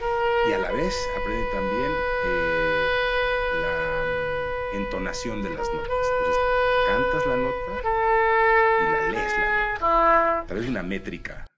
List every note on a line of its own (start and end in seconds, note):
0.00 0.65 A#4
0.68 5.57 B4
5.57 5.88 A#4
5.88 7.83 B4
7.83 9.14 A4
9.14 9.79 G#4
9.80 10.45 E4